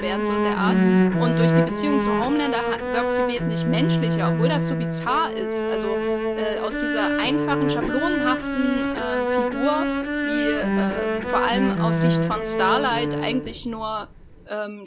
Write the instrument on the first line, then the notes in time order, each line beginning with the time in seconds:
cello
0.00 G#3
0.56 F#3
1.13 E3
1.68 G#3
2.24 A#3
2.79 B3
3.38 E3
5.07 A3
6.71 D4
7.25 D3
7.87 D4
8.40 C#4
8.98 B3
9.52 C#4
10.04 D4
10.61 G3
10.94 A3
11.23 B3
11.51 G3
11.75 E3
12.33 A3
12.88 D3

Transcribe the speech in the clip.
werden so der Art mhm. und durch die Beziehung zu Homelander wirkt sie wesentlich menschlicher, obwohl das so bizarr ist. Also äh, aus dieser einfachen schablonenhaften äh, Figur, die äh, vor allem aus Sicht von Starlight eigentlich nur ähm,